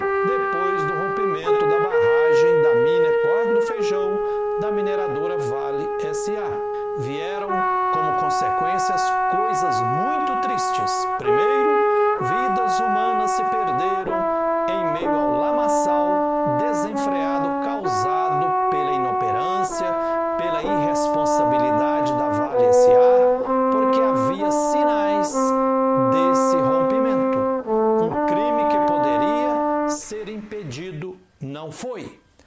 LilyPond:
\new Staff \with { instrumentName = "trombone" } { \time 4/4 \tempo 4 = 64 g'4. gis'8 ais'2 | gis'1 | fis'1 | gis'4 fis'2 e'4 |
d'2 cis'4 fis'4~ | fis'4 e'4 d'2 | b4 c'4 d'4 c'4~ | c'4. a8 d'2 | }